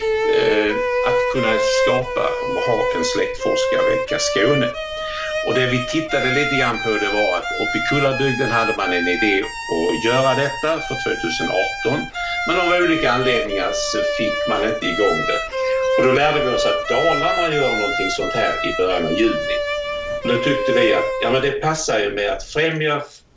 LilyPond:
\new Staff \with { instrumentName = "violin" } { \time 4/4 \tempo 4 = 89 a'4 b'4 c''4 b'4~ | b'4 c''4 d''4 dis''4~ | dis''4 f''4 g''4 f''4 | gis''4 g''4 ais''2 |
g''2 f''4 dis''4 | d''2 e''4 c''4 | d''4 e''4 f''4 e''4 | d''2 c''2 | }